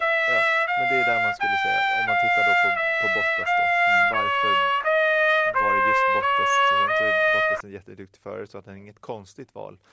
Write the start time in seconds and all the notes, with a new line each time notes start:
0.00 E5
0.67 F5
1.39 G5
2.07 F5
2.76 E5
3.45 F5
4.13 C#5
4.84 D#5
5.54 C5
6.21 C#5
6.87 D#5